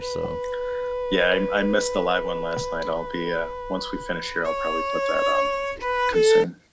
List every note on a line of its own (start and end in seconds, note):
0.00 4.44 B4
4.44 5.76 C#5
5.81 6.13 B4
6.13 6.44 A4